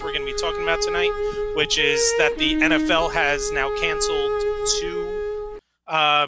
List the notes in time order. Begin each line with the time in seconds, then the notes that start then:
0.00 G#4
1.77 A#4
2.36 D#4
2.97 G#4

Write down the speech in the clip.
we're going to be talking about tonight, which is that the NFL has now canceled two uh,